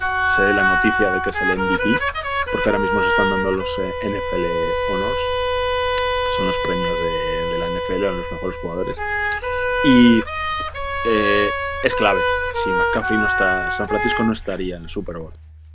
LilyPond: \new Staff \with { instrumentName = "oboe" } { \time 4/4 \tempo 4 = 134 fis'2. gis'8 ais'8 | b'8 cis''16 dis''16 cis''8 b'8 ais'2 | b'1~ | b'1~ |
b'1 | gis'4 b'2 dis''4 | cis''2~ cis''8 b'4. | ais'4 fis'2 gis'4 | }